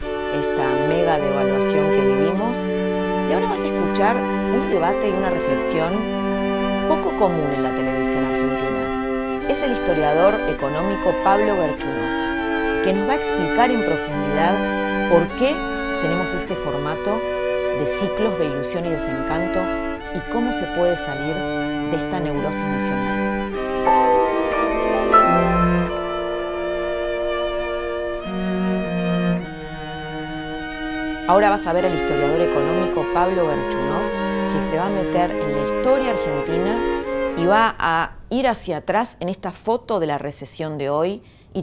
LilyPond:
<<
  \new Staff \with { instrumentName = "violin" } { \time 4/4 \tempo 4 = 51 d''2. b'4 | c''4 d''4 e''2 | g''4 a''4 g''4 fis''4 | g''4 fis''4 d''2 |
e''4 fis''2 g''4 | dis''2 d''2 | dis''4 fis''2 f''8 dis''8 | cis''2 c''4 ais'8 c''16 cis''16 | }
  \new Staff \with { instrumentName = "violin" } { \time 4/4 a'4 b'4 a'4 g'4~ | g'8 fis'8 g'2.~ | g'4 c''4 ais'8 a'4. | b'4 cis''4 b'2 |
a'2. b'4 | g'4 c''4 ais'2~ | ais'2. gis'4 | ais'2 gis'2 | }
  \new Staff \with { instrumentName = "viola" } { \time 4/4 fis'4 g'4 d'2 | c'4 b4 c'2 | d'4 dis'4 e'4 d'4~ | d'4 cis'4 fis'2 |
e'4 d'2. | dis'4 f'2. | ais4 dis'2 f'4~ | f'4 dis'2 f'8 cis'8 | }
  \new Staff \with { instrumentName = "cello" } { \time 4/4 d'4 g4 fis4 g4 | a4 g4 c'2 | b4 c'4 cis'4 d'4 | g4 a4 b2 |
cis'4 d'4 d4 g4 | c'8 ais8 a8 f8 ais2 | fis8 f8 dis4 dis'4 cis'8 c'8 | ais8 gis8 g8 dis8 gis8 ais8 cis'8 ais8 | }
>>